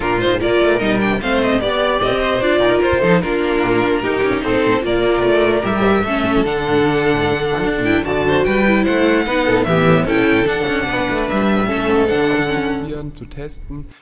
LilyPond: <<
  \new Staff \with { instrumentName = "violin" } { \time 4/4 \tempo 4 = 149 ais'8 c''8 d''4 dis''8 g''8 f''8 dis''8 | d''4 dis''4 d''4 c''4 | ais'2. c''4 | d''2 e''2 |
fis''2.~ fis''8 g''8 | a''4 g''4 fis''2 | e''4 g''4 fis''2 | e''2 fis''2 | }
  \new Staff \with { instrumentName = "violin" } { \time 4/4 f'4 ais'2 c''4 | d''4. c''4 ais'4 a'8 | f'2 g'4 a'4 | ais'2. a'4~ |
a'1 | d''8 c''8 b'4 c''4 b'8 a'8 | g'4 a'2 b'4~ | b'4 a'2. | }
  \new Staff \with { instrumentName = "viola" } { \time 4/4 d'8 dis'8 f'4 dis'8 d'8 c'4 | g'2 f'4. dis'8 | d'2 dis'2 | f'2 g'4 cis'4 |
d'2.~ d'8 e'8 | fis'4. e'4. dis'4 | b4 e'4 d'2~ | d'4 cis'4 d'4 cis'4 | }
  \new Staff \with { instrumentName = "cello" } { \time 4/4 ais,4 ais8 a8 g4 a4 | b4 c'4 d'8 dis'8 f'8 f8 | ais2 dis'8 cis'8 c'4 | ais4 a4 g4 a4 |
d2. d'4 | d4 g4 a4 b4 | e4 cis'4 d'8 cis'8 b8 a8 | g4 a4 d2 | }
>>